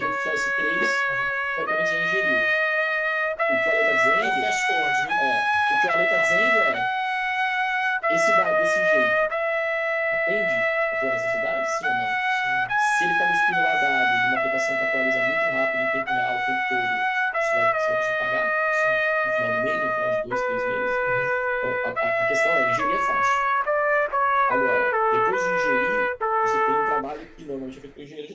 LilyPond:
\new Staff \with { instrumentName = "trumpet" } { \time 4/4 \tempo 4 = 71 cis''2 dis''2 | e''4 fis''4 gis''4 e''4 | fis''4. e''8 dis''4 e''4~ | e''2 fis''4 gis''4 |
fis''4 e''2 fis''4~ | fis''8 e''8 dis''2. | b'2 e''4 cis''4 | d''8 cis''8 b'8 a'8 b'4 a'4 | }